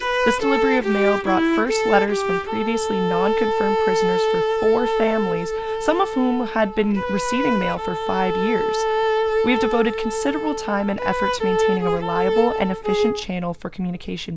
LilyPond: \new Staff \with { instrumentName = "violin" } { \time 4/4 \tempo 4 = 145 b'4 a'4 g'4 e'4 | a'4 g'4 a'2~ | a'1~ | a'1~ |
a'8. b'2 a'4~ a'16~ | a'1~ | a'2~ a'8 b'4 a'8~ | a'8 gis'8 a'2 gis'4 | }